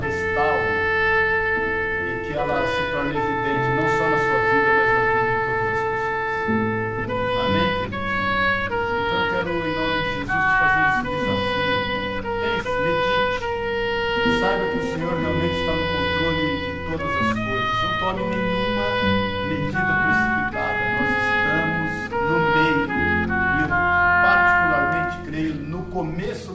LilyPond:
\new Staff \with { instrumentName = "oboe" } { \time 4/4 \tempo 4 = 76 a'2. b'4 | a'1~ | a'4 b'4 cis''4 ais'4 | b'4 fis'4 b'4. ais'8 |
b'4 ais'2 b'4~ | b'4. cis''8 dis''4 b'4~ | b'4 fis'4 gis'2 | ais'4 gis'8 fis'8 f'2 | }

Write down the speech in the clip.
restaure e que ela se torne evidente não só na sua vida, mas na vida de todas as pessoas. Amém, queridos? Então eu quero, em nome de Jesus, te fazer esse desafio. Pense, medite. Saiba que o Senhor realmente está no controle de todas as coisas. Não tome nenhuma medida precipitada. Nós estamos no meio e eu particularmente creio no começo